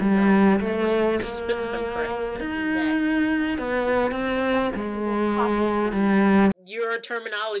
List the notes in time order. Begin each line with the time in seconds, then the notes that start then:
0.00 G3
0.60 A3
1.22 A#3
2.40 D#4
3.58 B3
4.11 C4
4.75 G#3
5.92 G3